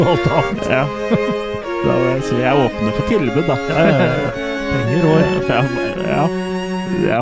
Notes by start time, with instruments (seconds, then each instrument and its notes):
0.00 cello A#3, viola F4, violin C#5 F5
0.27 viola G4
0.53 cello G#3, viola G#4, violin C5 D#5
1.62 cello A#3, viola F4, violin A#4 C#5
2.16 cello C4, viola D#4, violin G#4 D#5
2.43 violin A#4
2.70 cello G#3, viola G#4, violin C5
3.23 cello C#4, violin C#5 F5
4.06 cello B3
4.33 cello A3, viola C#4, violin F#5
4.59 cello G#3
4.85 cello F#3, viola F#4, violin A5
5.38 cello C#4, violin G#5
5.68 viola F4
5.92 cello F#3, viola F#4, violin A#5
6.87 viola F4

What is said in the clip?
jo alt annet. ja. Da, så vi er åpne for tilbud, da. Ja, ja, ja. Penger og Eh, jeg, ja. Det